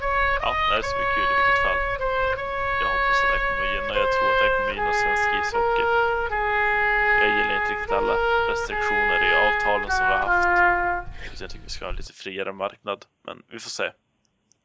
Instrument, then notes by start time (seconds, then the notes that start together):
oboe
0.00 C#5
0.40 D#5
0.82 C#5
1.99 C5
2.36 C#5
3.93 C5
4.76 G#4
5.52 A#4
6.30 G#4
7.88 A#4
8.70 G#4
9.87 F#4
10.25 F4